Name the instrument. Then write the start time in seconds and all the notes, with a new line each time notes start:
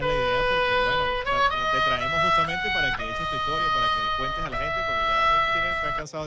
oboe
0.01 B4
1.25 C#5
1.50 D#5
1.99 E5
2.47 F#5
2.98 D#5
4.51 E5